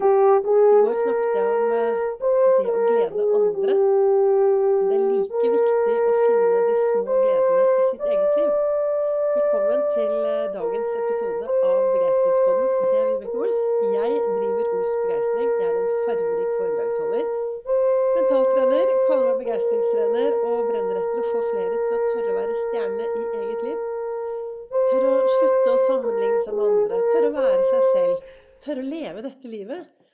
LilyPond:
\new Staff \with { instrumentName = "horn" } { \time 4/4 \tempo 4 = 68 g'8 gis'8 ais'4. c''8 ais'8 gis'8 | g'2 ais'2 | c''4 d''2. | ais'4 c''2 ais'4~ |
ais'1 | c''2 ais'2~ | ais'1 | c''4. ais'8 gis'8 ais'8 c''4 | }